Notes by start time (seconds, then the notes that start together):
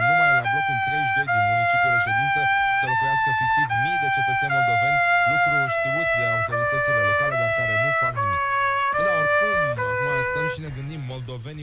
0.00 F5
0.43 G5
1.26 F5
2.06 G5
2.86 A5
3.69 G5
4.49 F5
5.67 E5
6.51 D5
7.30 E5
8.15 C#5
8.93 D5
9.77 B4